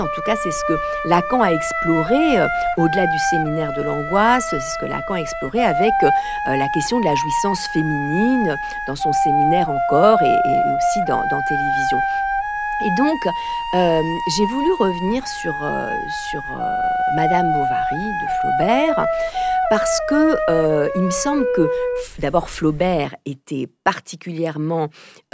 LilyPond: \new Staff \with { instrumentName = "flute" } { \time 4/4 \tempo 4 = 87 d''2 e''4 f''4 | g''4 e''2. | f''8 g''8 gis''4 ais''4 gis''4~ | gis''4 g''4 f''2 |
g''2 gis''4 ais''4~ | ais''2 gis''2 | fis''2 gis''8 fis''8 e''4 | fis''8 e''8 dis''4 cis''4 b'4 | }